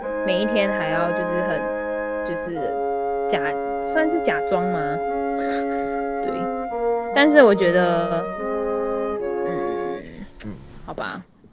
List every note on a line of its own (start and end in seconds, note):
0.00 2.51 G#3
0.00 2.52 D#4
0.00 2.52 C5
0.00 2.50 G#5
2.52 5.05 C#3
2.52 8.35 C#4
2.52 6.69 G#4
2.52 7.52 F5
5.06 6.25 C#4
6.25 6.67 C4
6.70 7.11 A#3
6.70 8.35 A#4
7.11 7.52 G#3
7.52 8.36 F#3
7.52 9.19 D#5
8.35 9.18 G#3
8.35 9.18 C4
8.35 10.02 G#4
9.18 10.01 C#3
9.18 10.01 F4
9.18 10.03 C#5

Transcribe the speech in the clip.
每一天还要就是很就是假算是假装吗？对，但是我觉得，嗯嗯，好吧，